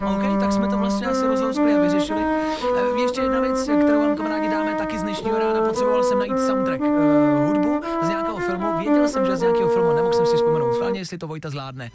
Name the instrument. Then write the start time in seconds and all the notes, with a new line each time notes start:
bassoon
0.00 G3
1.02 C4
1.54 D4
2.08 D#4
2.60 B3
3.15 C4
3.66 D4
4.17 D#4
5.23 A3
5.73 B3
6.27 C4
6.78 D4
7.82 E4
8.35 F4
8.58 E4
8.84 D4
9.12 C4
9.39 A#3